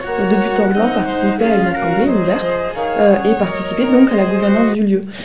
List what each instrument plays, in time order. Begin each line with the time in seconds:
0.00 bassoon A#3, cello F#4, violin C#5, flute F#5
0.73 bassoon C4, cello D#4, violin D#5
1.04 bassoon G#3, violin C5
1.37 bassoon C#4, cello F4, violin G#4, flute F5
1.73 cello F#4, violin A#4
2.05 bassoon F#3, cello G#4, violin C5, flute D#5
2.39 bassoon F3
2.74 bassoon D#3, violin C#5, flute F5
3.08 bassoon C#3, flute F#5
3.41 bassoon F#3, cello A#4, flute D#5
3.77 bassoon D#3
4.07 bassoon G#3, cello G#4, violin C5
4.42 cello F#4